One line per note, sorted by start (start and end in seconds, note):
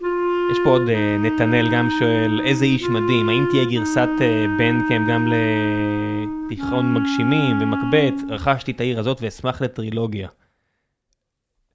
0.00 0.90 F4
0.90 2.78 D#4
2.80 3.72 F4
3.72 6.53 D#4
6.55 8.42 C#4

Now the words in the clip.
יש פה עוד אה, נתנאל גם שואל, איזה איש מדהים, האם תהיה גרסת אה, בנדקאם גם לתיכון מגשימים ומקבט? רכשתי את העיר הזאת ואשמח לטרילוגיה.